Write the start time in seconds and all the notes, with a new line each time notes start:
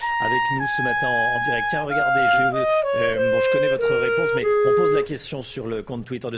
0.00 A#5
0.59 G#5
1.89 F5
2.52 D#5
2.82 C#5
3.15 C5
3.78 A#4
4.41 G#4